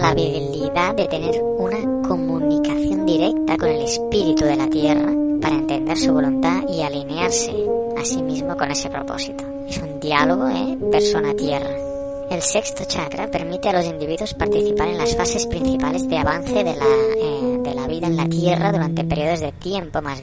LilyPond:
\new Staff \with { instrumentName = "tuba" } { \time 4/4 \tempo 4 = 100 cis4 cis'4 ais4 c'4 | d'4 dis'4 ais4 dis'4 | d'4 dis'4 c'4 cis'4 | ais8 gis16 ais8. c'8 cis'2~ |
cis'4 c'4 gis4 cis'4~ | cis'1 | gis4 ais4 c'4 cis'8 b8 | a4 b4 e2 | }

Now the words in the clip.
la habilidad de tener una comunicación directa con el espíritu de la Tierra para entender su voluntad y alinearse a sí mismo con ese propósito. Es un diálogo, ¿eh? Persona-Tierra. El sexto chakra permite a los individuos participar en las fases principales de avance de la, eh, de la vida en la Tierra durante periodos de tiempo más